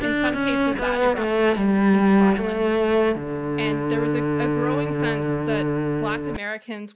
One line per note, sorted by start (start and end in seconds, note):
0.00 0.33 D4
0.33 0.73 C#4
0.78 1.16 B3
1.16 1.56 A3
1.56 2.36 G3
2.36 3.15 A3
3.15 6.35 D3